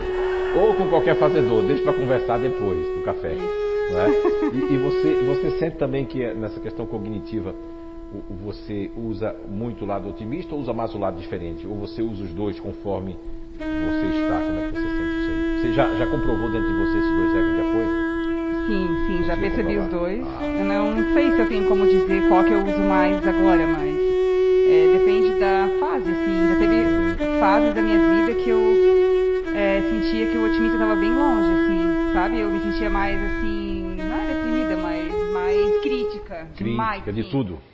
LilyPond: \new Staff \with { instrumentName = "viola" } { \time 4/4 \tempo 4 = 53 fis'2. gis'4 | fis'4 e'2.~ | e'1 | dis'4 e'2.~ |
e'2 d'8 e'8 fis'8 e'8 | d'8 e'8 fis'2 e'4 | d'8 e'8 fis'4 e'2~ | e'2 dis'4 gis'4 | }